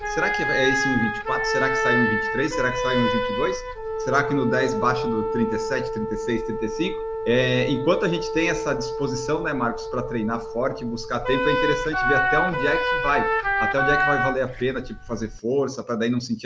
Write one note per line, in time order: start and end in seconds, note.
0.00 1.25 G#4
1.25 2.50 A4
2.51 3.75 B4
3.75 11.24 A4
11.24 11.86 B4
11.91 12.52 F#4
12.52 13.12 B4
13.12 13.43 A4
13.43 13.74 G4
13.76 14.38 F#4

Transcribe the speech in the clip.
Será que é esse 1,24? Será que sai 1,23? Será que sai 1,22? Será que no 10 baixo do 37, 36, 35? É, enquanto a gente tem essa disposição, né, Marcos, para treinar forte, buscar tempo, é interessante ver até onde é que vai. Até onde é que vai valer a pena, tipo, fazer força, para daí não sentir